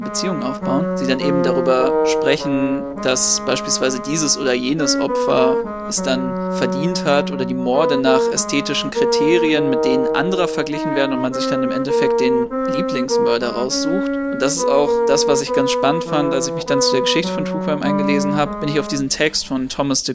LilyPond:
\new Staff \with { instrumentName = "bassoon" } { \time 4/4 \tempo 4 = 101 gis4 fis4 f4 dis4 | cis4 gis2. | cis'8 b8 ais8 gis8 fis2~ | fis4 b8 ais8 gis4 ais4 |
dis2 dis'4 c'4 | ais4 c'4 ais8 gis8 cis'4~ | cis'8 b8 ais4 b4 e4 | b4 fis4 g4 gis4 | }